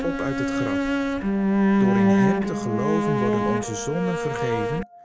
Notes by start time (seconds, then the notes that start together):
0.00 C#4
1.22 G3
2.43 G#3
3.62 A#3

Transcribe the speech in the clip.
op uit het graf. Door in Hem te geloven worden onze zonden vergeven